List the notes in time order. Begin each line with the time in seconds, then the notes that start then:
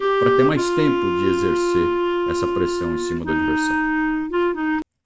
0.00 G4
0.53 F4
3.23 D#4
4.30 F4
4.54 D#4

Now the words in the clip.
para ter mais tempo de exercer essa pressão em cima do adversário.